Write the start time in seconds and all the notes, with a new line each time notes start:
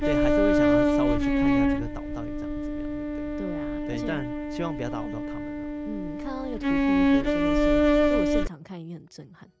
0.00 D4
1.20 C#4
1.80 D4
6.61 C#4
7.24 D4